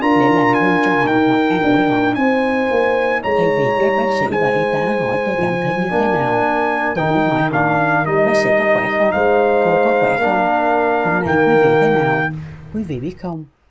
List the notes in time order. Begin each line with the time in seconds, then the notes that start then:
0.00 D4 F4 A#4 A#5
0.54 G#5
1.05 D#4 G5
1.62 D4
2.14 C4 C5 G#5
2.70 A#3
3.21 G#3 C#5 A#5
3.77 G3
4.28 G#3 C5 G#5
5.36 F3
5.89 A#3 D4 A#4
6.96 D#3 D#4 G5
7.52 D4 F5
8.05 G3 D#4 D#5
9.11 G#3 C5 F5
10.17 A#3 D4 A#4
11.23 D#3 A#3 G5